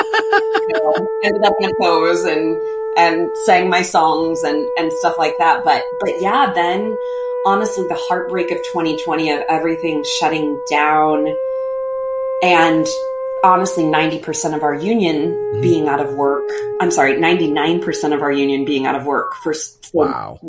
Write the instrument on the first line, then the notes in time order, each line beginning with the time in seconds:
horn
0.00 A4
3.97 B4
11.10 C5
14.26 A#4
15.04 G#4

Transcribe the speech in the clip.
room, ended up in a pose and and sang my songs and and stuff like that. But but yeah, then honestly the heartbreak of 2020 of everything shutting down and honestly 90% of our union Mhm. being out of work i'm sorry 99% of our union being out of work for, for Wow.